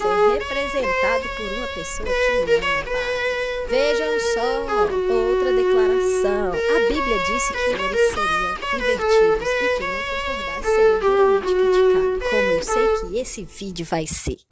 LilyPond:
\new Staff \with { instrumentName = "viola" } { \time 4/4 \tempo 4 = 147 gis'4 cis''4 c''4 cis''4~ | cis''4 b'4 ais'8 cis''8 b'4~ | b'4 ais'2~ ais'8 gis'8 | fis'1 |
ais'4 cis''4. b'8 cis''8 ais'8 | dis''4 cis''8 b'8 a'4 b'4 | cis''2 a'4 g'4 | fis'2 b'4 a'4 | }